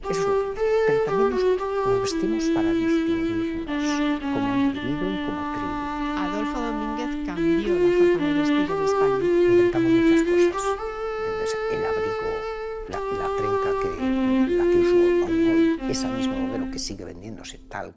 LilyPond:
\new Staff \with { instrumentName = "viola" } { \time 4/4 \tempo 4 = 114 g'4 a'4 g'8 fis'8 g'4 | e'2. d'4 | cis'4 d'2.~ | d'2 e'8 f'4 d'8~ |
d'8 g'4 f'4 e'4 f'8 | g'8 a'2.~ a'8~ | a'8 g'2 c'4 f'8~ | f'4 e'4 c'2 | }